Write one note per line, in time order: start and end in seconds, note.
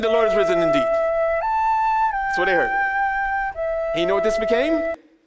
0.00 1.41 E5
1.41 2.11 A5
2.11 3.52 G5
3.54 4.94 E5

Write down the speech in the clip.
the Lord is risen indeed. That's what they heard. And you know what this became?